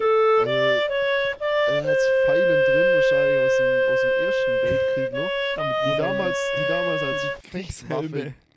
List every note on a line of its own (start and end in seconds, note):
0.00 0.45 A4
0.45 0.89 D5
0.89 1.34 C#5
1.39 1.83 D5
1.83 5.12 C5
5.12 5.57 C#5
5.57 6.00 D#5
6.00 7.37 C#5